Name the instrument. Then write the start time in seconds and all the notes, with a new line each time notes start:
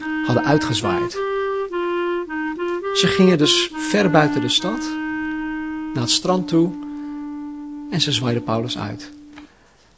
clarinet
0.00 D#4
0.81 F4
1.13 G4
1.69 F4
2.26 D#4
2.55 F4
2.81 G4
3.38 F4
3.70 D#4
3.97 D4
4.56 D#4
6.20 D4